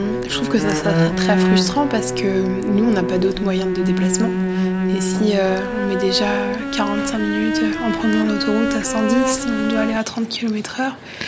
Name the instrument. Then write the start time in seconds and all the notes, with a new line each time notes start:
cello
0.01 B2
0.30 C#3
0.58 D#3
0.84 E3
1.10 F#3
1.67 B2
3.34 F#3
5.47 B3
6.59 C#4
7.16 D#4
7.73 E4
8.00 D#4
8.26 C#4
8.83 C4
9.38 C#4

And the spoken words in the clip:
je trouve que ça serait très frustrant parce que nous, on n'a pas d'autres moyens de déplacement. Et si euh, on met déjà 45 minutes en prenant l'autoroute à 110, si on doit aller à 30 km/h,